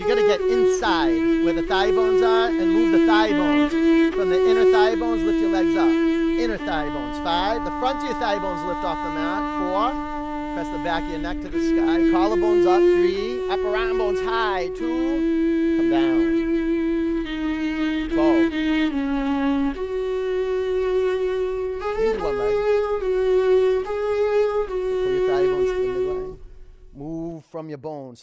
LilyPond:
\new Staff \with { instrumentName = "viola" } { \time 4/4 \tempo 4 = 73 gis'8 fis'8 e'4 fis'4 e'4 | d'8 e'8 fis'4 e'2 | d'1~ | d'2 e'4 f'4 |
fis'2 e'2~ | e'4 dis'4 e'8 dis'8 cis'4 | fis'2~ fis'8 gis'16 a'16 gis'4 | fis'4 gis'4 fis'2 | }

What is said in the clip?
You got to get inside where the thigh bones are and move the thigh bones. From the inner thigh bones, lift your legs up. Inner thigh bones. Five. The front of your thigh bones lift off the mat. Four. Press the back of your neck to the sky. Collarbones up. Three. Upper arm bones high. Two. Come down. Bow. You can do one leg. Okay, pull your thigh bones to the midline. Move from your bones.